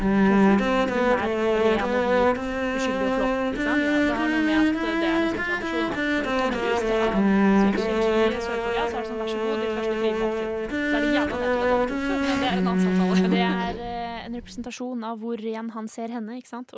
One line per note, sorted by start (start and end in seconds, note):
0.00 0.59 G3
0.59 0.88 C4
0.88 1.18 B3
1.20 1.79 A3
1.80 2.35 B3
2.35 3.54 C4
3.56 4.15 D4
4.16 4.74 D#4
4.74 5.33 E4
5.37 5.61 F4
5.61 5.91 E4
5.95 6.24 D4
6.24 6.52 C4
6.52 6.81 A#3
6.81 7.11 A3
7.13 7.72 G3
7.76 8.32 A3
8.32 8.91 A#3
8.91 10.69 A3
10.70 11.29 D4
11.30 11.88 B3
11.88 12.48 C#4
12.49 13.68 F#3